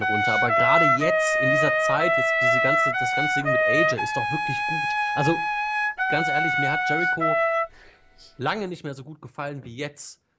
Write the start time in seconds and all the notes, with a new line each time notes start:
0.00 F#5
0.49 E5
1.00 D#5
1.98 E5
2.93 F#5
3.44 D#5
3.96 G#5
5.97 F#5
7.19 E5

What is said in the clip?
runter. Aber gerade jetzt, in dieser Zeit, jetzt diese ganze, das ganze Ding mit AJ ist doch wirklich gut. Also, ganz ehrlich, mir hat Jericho lange nicht mehr so gut gefallen wie jetzt.